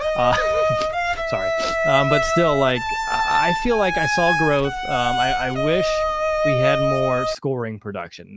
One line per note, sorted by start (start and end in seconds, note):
0.00 0.92 D#5
0.92 1.15 F5
1.17 2.74 E5
2.74 3.66 A5
3.69 4.61 G#5
4.64 5.55 F#5
5.55 7.35 D#5